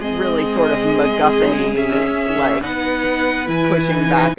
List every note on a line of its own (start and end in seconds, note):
0.00 1.74 G#3
0.00 1.74 C4
0.00 2.61 G#4
0.00 1.74 D#5
1.74 2.61 C#4
1.74 2.62 C#4
1.74 2.63 E5
2.61 3.48 B3
2.61 3.46 D#4
2.61 4.34 B4
2.61 3.48 F#5
3.46 4.34 E3
3.46 3.89 E4
3.46 4.34 G#5
3.92 4.34 D#4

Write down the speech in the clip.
really sort of MacGuffin like s- pushing back